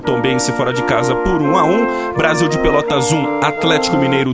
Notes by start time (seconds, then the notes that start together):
0.00 A#2 A#3 D4 A#4
0.71 A#3 D4 F4
1.41 A3 C4 C5
2.13 A#3 D5
2.48 C4 D#5
2.82 D4 A#4 F5
3.19 D3
3.55 D#3 C4 A4
3.87 F3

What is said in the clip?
Tombense fora de casa por 1 a 1. Brasil de Pelotas 1, Atlético Mineiro